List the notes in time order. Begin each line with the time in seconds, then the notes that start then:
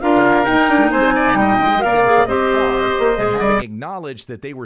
0.00 D4 F4 A#4 F5
0.45 D#4 G5
0.68 D4
0.91 C4 C5 G#5
1.14 D5
1.34 G3 G5
1.40 D#5
1.61 G#3
1.78 A#3 A#4 D5 F5
2.04 G#4
2.25 C4 G4 C5 D#5
2.98 A#3
3.15 G#3 G#4
3.39 G3 D5